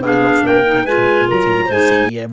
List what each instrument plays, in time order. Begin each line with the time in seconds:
0.00 tuba B3, clarinet D4 G#4, trumpet F5
0.43 tuba A#3, clarinet A#4, trumpet G5
0.64 clarinet D#4
0.84 tuba G#3, clarinet F4 B4, trumpet G#5
1.27 tuba F#3, clarinet A#4, trumpet A#5
1.65 tuba G#3, clarinet D#4 C5
1.71 trumpet G#5